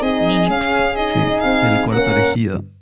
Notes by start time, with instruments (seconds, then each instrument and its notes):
0.00 tuba C4, horn D#4, flute G#4, violin D#5
0.47 horn C#4, tuba C#4, violin F5
0.95 horn D#4, violin D#5
1.40 tuba C4, violin F5
1.88 tuba A#3, horn C#4, flute A#4, violin F#5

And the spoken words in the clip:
niñix. Sí. El cuarto elegido.